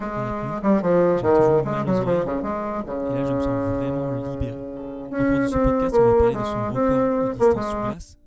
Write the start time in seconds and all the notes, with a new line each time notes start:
0.00 G#3
0.62 G3
0.82 F3
1.22 D#3
1.64 G#3
1.86 F#3
2.05 F3
2.25 C#3
2.42 G#3
2.86 C#3
5.10 C#4
5.50 C4
5.91 A#3
6.33 G#3
6.73 C4
7.39 A#3
7.55 G#3